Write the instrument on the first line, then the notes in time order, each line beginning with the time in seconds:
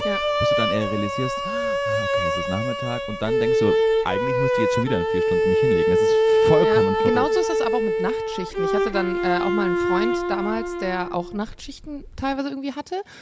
violin
0.00 D5
0.79 C#5
3.25 A4
4.07 B4
4.85 A4
8.54 G4
8.93 F4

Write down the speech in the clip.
Ja. Bis du dann eher realisierst, okay, es ist Nachmittag und dann denkst du, eigentlich müsste ich jetzt schon wieder in vier Stunden mich hinlegen. Das ist vollkommen verrückt. Genauso ist es aber auch mit Nachtschichten. Ich hatte dann äh, auch mal einen Freund damals, der auch Nachtschichten teilweise irgendwie hatte